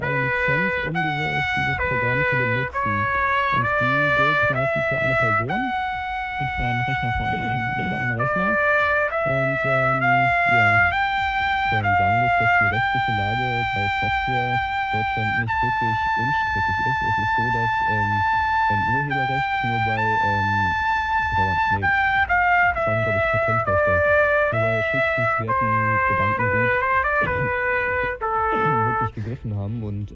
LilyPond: \new Staff \with { instrumentName = "trumpet" } { \time 4/4 \tempo 4 = 66 b'4 fis''4 b'4 cis''4 | d''4 e''4 fis''2~ | fis''4 d''4 e''4 f''4 | g''4 f''4 g''2~ |
g''4 a''2.~ | a''4 g''4 a''2 | g''8 f''8 e''4 d''4 e''4 | c''4 b'8 c''16 d''16 b'4 a'4 | }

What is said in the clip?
eine Lizenz, um dieses, dieses Programm zu benutzen. Und die gilt meistens für eine Person. Und für einen Rechner vor allen Dingen. für einen Rechner. Und ähm, ja, weil man sagen muss, dass die rechtliche Lage bei Software Deutschland nicht wirklich unstrittig ist. Es ist so, dass ähm, ein Urheberrecht nur bei, ähm, oder war, nee, es waren glaube ich Patentrechte, nur bei schützenswerten Gedankengut wirklich gegriffen haben und